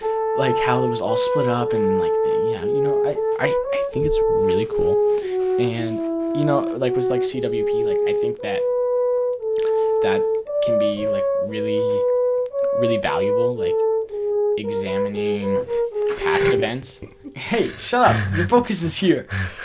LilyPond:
\new Staff \with { instrumentName = "horn" } { \time 4/4 \tempo 4 = 115 a'2 b'4 a'4~ | a'4 gis'4 a'8 b'8 cis''8 a'8~ | a'4 gis'4 fis'4 e'4~ | e'4 fis'4 gis'2 |
b'2 a'2 | d''4 cis''4 b'2 | cis''4 b'4 a'4 gis'4 | ais'8 b'8 gis'8 b'8 ais'8 gis'8 g'4 | }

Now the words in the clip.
like how it was all split up and like the, yeah you know I, I i think it's really cool. And you know like was like cwp like i think that that can be like really really valuable like examining past events. Hey shut up your focus is here.